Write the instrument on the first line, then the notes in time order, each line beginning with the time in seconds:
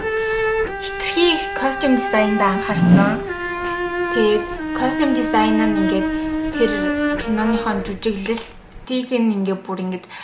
cello
0.00 A4
0.67 G4
3.27 F4
4.57 D#4
6.53 D4
7.20 A#3